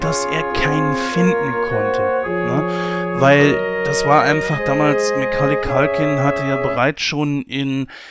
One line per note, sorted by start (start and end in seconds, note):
0.00 0.56 C#4
0.00 1.70 F4
0.00 1.10 G#4
0.00 3.38 C#5
0.58 1.15 C4
1.12 2.25 A#3
1.12 1.69 A#4
1.70 2.23 F#4
1.70 2.26 C5
2.23 3.38 F3
2.23 3.37 G#4
2.23 4.52 C#5
3.38 4.50 F#3
3.38 4.51 A#4
3.38 5.65 D#5
4.50 5.64 G#3
4.50 6.78 G#4
4.50 5.66 C5
5.64 6.78 C#4
5.64 6.78 C#5
5.64 6.78 E5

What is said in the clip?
dass er keinen finden konnte. Ne? Weil das war einfach damals, Macaulay Culkin hatte ja bereits schon in